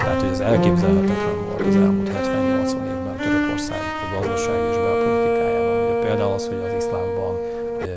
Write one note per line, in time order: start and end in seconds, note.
0.00 0.51 C4
0.54 0.80 F3
0.80 1.07 G3
1.07 1.60 G#3
1.62 2.12 G3
2.12 3.19 C4
3.19 3.69 D4
3.69 4.22 D#4
4.23 7.82 A#3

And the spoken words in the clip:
Tehát, hogy ez elképzelhetetlen volt az elmúlt 70-80 évben Törökország gazdaság és belpolitikájában. Ugye például az, hogy az iszlámban e,